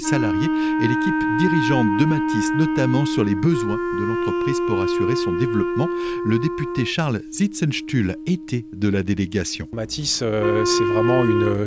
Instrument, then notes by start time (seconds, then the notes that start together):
clarinet
0.00 D#4
3.49 F4
6.94 D#4
10.40 F4